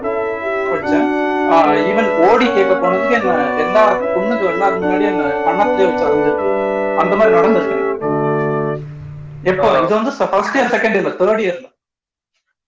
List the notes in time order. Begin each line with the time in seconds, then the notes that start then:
0.00 C#4 E4 A4 E5
0.42 G4
0.80 D4 F#4 F#5
1.57 B4 E5
1.63 G#3
2.41 A#3 C#4 C#5 F#5
2.83 E5
3.20 B3 F#4 B4 D5
4.00 C#4 E4 E5
4.44 A4
4.81 D4 F#5
5.21 C#4
5.60 B3 B4
6.04 A3
6.37 G3 E5
7.21 A3 C#4 A4
7.62 G4
7.98 D3 A3 F#4 D5